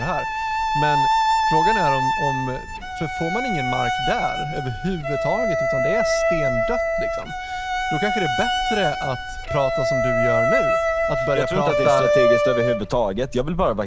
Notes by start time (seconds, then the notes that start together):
0.00 A5
2.81 F#5
5.03 E5
7.25 F#5
9.47 E5
11.68 D5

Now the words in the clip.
det här. Men frågan är om, om, för får man ingen mark där överhuvudtaget, utan det är stendött liksom. Då kanske det är bättre att prata som du gör nu. Att börja jag tror prata... inte att det är strategiskt överhuvudtaget. Jag vill bara vara